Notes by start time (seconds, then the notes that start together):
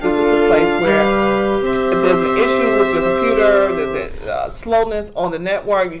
0.00 D4 F4 A4 F5
0.83 G3 G4 B4
1.60 C4 C5 E5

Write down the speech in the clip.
This is the place where if there's an issue with your computer, there's a uh, slowness on the network, you